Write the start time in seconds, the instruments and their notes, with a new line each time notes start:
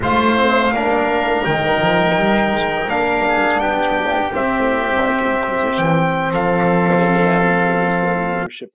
0.01 double bass A3, trombone F4, oboe C5, trumpet F5
0.36 trombone C4
0.71 double bass A#3, trombone D4, oboe A#4
1.45 double bass D#3, trombone D#4, trumpet G5
1.81 double bass F3
2.16 double bass G3
2.51 double bass G#3
2.88 double bass A#3, trombone D4, trumpet F5
3.27 oboe G#4
3.59 double bass B3, oboe G4, trumpet G5
4.32 trombone C4, double bass C4, trumpet E5
5.77 double bass E3, trumpet G5
6.32 double bass F3, oboe A4, trumpet F5